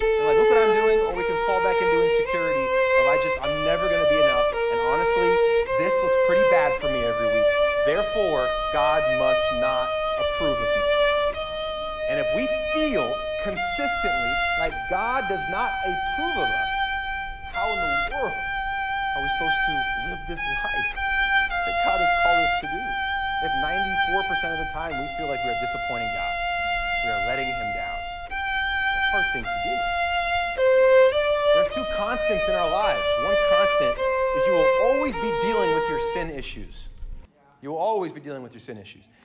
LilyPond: \new Staff \with { instrumentName = "violin" } { \time 4/4 \tempo 4 = 53 a'4 ais'4 c''4 d''4 | ais'4 c''4 d''4 dis''4~ | dis''4 d''4 dis''2 | f''4 g''2~ g''8 f''8 |
g''2 gis''8 g''8 f''4 | g''2 f''2~ | f''4 g''4 f''4 c''8 d''8 | dis''4 d''4 c''4 ais'4 | }